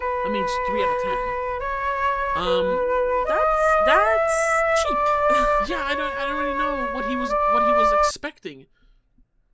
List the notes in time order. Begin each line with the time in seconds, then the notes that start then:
0.00 B4
1.60 C#5
2.44 B4
3.25 D#5
4.04 E5
4.84 D5
5.68 C#5
7.29 D5